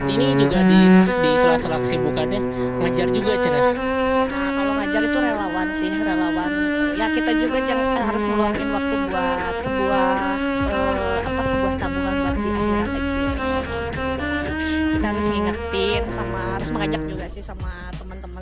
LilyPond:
\new Staff \with { instrumentName = "cello" } { \time 4/4 \tempo 4 = 112 cis4 fis4 b4 b,4~ | b,2 b4 c'4 | cis'4 d'4 dis'2 | d'4 dis'4 c'4 gis4 |
cis'4 c'8 ais8 c'4 cis'4 | c'8 ais8 c'4 cis'4 gis4 | cis'4 c'8 ais8 c'8 d'8 dis'4 | gis4 ais4 ais,4 dis4 | }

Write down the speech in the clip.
ini juga di di sela-sela kesibukannya ngajar juga cina. ya kalau ngajar itu relawan sih relawan ya kita juga jang, eh, harus ngeluangin waktu buat sebuah eh, apa sebuah tabungan buat di akhirat aja Alhamdulillah. Kita harus ngingetin sama harus mengajak juga sih sama teman-teman